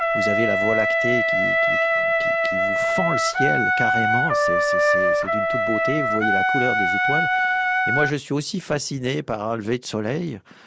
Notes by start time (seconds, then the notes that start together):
0.00 E5
3.34 F#5
4.29 D5
5.26 E5
6.20 F#5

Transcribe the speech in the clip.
Vous avez la Voie lactée qui, qui, qui, qui vous fend le ciel carrément. C'est d'une toute beauté. Vous voyez la couleur des étoiles. Et moi, je suis aussi fasciné par un lever de soleil.